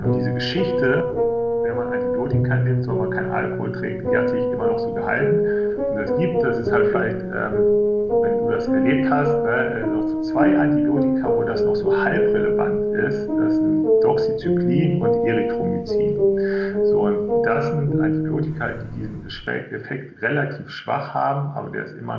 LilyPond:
\new Staff \with { instrumentName = "tuba" } { \time 4/4 \tempo 4 = 104 b,4 b4 ais4 b4 | b,4 fis2 b4 | ais4 gis4 cis'8 b8 ais8 gis8 | fis4 gis4 ais4 c'4 |
ais4 dis'4 d'4 c'8 ais8 | gis8 g8 gis2 dis'4 | a4 f4 ais4. gis8 | g4 gis4 ais4 dis4 | }